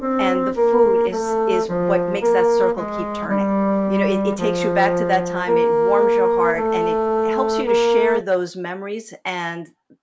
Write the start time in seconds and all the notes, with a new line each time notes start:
0.00 C4
0.55 A#3
1.11 A3
1.68 F3
2.20 A#3
2.75 G#3
3.28 G3
4.37 F3
5.46 A#3
6.56 A3
7.65 A#3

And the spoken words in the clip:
and the food is is what makes that circle keep turning you know it, it takes you back to that time it warms your heart and it helps you to share those memories and